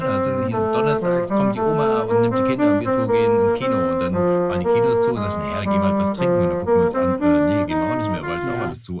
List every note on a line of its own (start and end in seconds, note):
0.00 0.51 C4
0.51 1.00 A3
1.00 1.26 F3
1.29 1.54 G3
1.55 2.06 A3
2.08 2.30 A#3
2.30 2.55 C4
2.57 2.83 D4
2.85 3.07 C4
3.07 3.58 A#3
3.59 4.11 C4
4.12 4.63 F3
4.63 5.14 A#3
5.14 5.64 G#3
5.64 6.15 G3
6.17 6.65 F3
6.65 6.90 A#3
6.93 7.18 C4
7.19 7.68 D4
7.68 8.19 D#4
8.22 8.72 F4